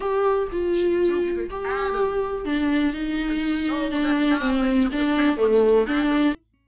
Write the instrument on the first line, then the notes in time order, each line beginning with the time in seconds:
viola
0.00 G4
0.51 F4
1.49 G4
2.45 D4
2.93 D#4
3.91 D4
4.40 C4
4.91 D4
5.37 A3
5.87 D4